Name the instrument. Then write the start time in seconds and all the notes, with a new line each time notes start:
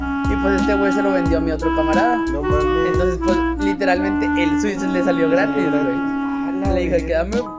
clarinet
0.00 C#4
1.59 E4
2.39 F#4
3.17 E4
3.55 D4
3.75 C#4
3.93 D4
4.72 C#4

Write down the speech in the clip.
Y pues este güey se lo vendió a mi otro camarada. No mames. Entonces, pues literalmente el Switch le salió Le gratis, güey. Le dije que dame